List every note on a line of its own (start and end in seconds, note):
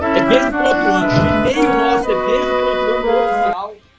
0.00 0.50 C#4
0.00 0.51 E4
0.00 0.25 A4
0.00 0.51 E5
0.26 0.51 G4
0.50 1.01 D4
0.50 1.53 D4
0.50 1.01 F#4
0.50 0.99 F#5
0.99 1.52 G#3
0.99 1.52 B4
0.99 1.50 E5
1.52 2.04 A#3
1.52 2.04 C#4
1.52 2.01 C#5
1.52 2.03 F#5
2.01 3.01 B3
2.01 3.04 F#4
2.01 3.52 B4
2.01 3.04 D#5
3.01 3.26 A#3
3.01 3.53 G#4
3.01 3.53 F5
3.30 3.53 G#3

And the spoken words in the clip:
É Veja por Outro Ângulo. O e-mail nosso é veja por outro ângulo oficial,